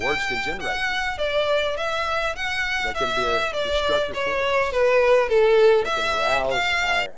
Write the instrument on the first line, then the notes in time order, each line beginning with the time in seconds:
violin
0.00 G5
0.59 F#5
1.18 D5
1.76 E5
2.35 F#5
2.94 E5
3.52 D5
4.13 C#5
4.72 B4
5.29 A4
5.84 E5
6.50 F5